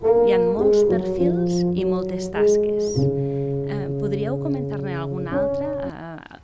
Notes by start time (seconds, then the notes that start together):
0.02 A#3
0.58 G#3
0.89 F#3
1.18 F3
1.76 F#3
2.34 G#3
2.96 C#3
5.31 C#4